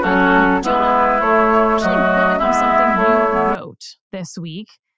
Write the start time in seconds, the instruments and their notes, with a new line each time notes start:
0.00 bassoon F#3, clarinet C#4, oboe F#4, flute A4
0.61 bassoon G#3, clarinet B3, oboe E4, flute B4
1.20 bassoon A3, clarinet A3, flute C#5
1.80 bassoon F#3, oboe F#4, flute D#5
2.38 bassoon G#3, clarinet B3, oboe E4, flute E5
2.95 bassoon A3, clarinet A3, flute C#5
3.31 clarinet B3